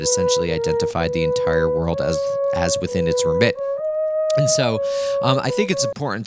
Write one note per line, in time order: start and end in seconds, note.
0.00 0.46 B4
0.46 0.93 A#4
0.97 1.89 B4
1.89 2.84 C#5
2.85 3.54 B4
3.54 3.77 C#5
3.77 4.71 D#5
4.71 5.42 C#5
5.45 5.69 B4
5.70 5.93 C#5